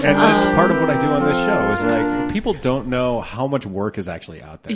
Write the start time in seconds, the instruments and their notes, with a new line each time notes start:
0.00 bassoon G3, clarinet D4, oboe G4, flute A#4
0.34 bassoon F3
0.60 bassoon E3, clarinet C4
1.17 bassoon F3, oboe F4, flute A4
1.75 bassoon A#2, clarinet D4, flute A#4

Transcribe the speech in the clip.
And that's Um, part of what I do on this show is like people don't know how much work is actually out there.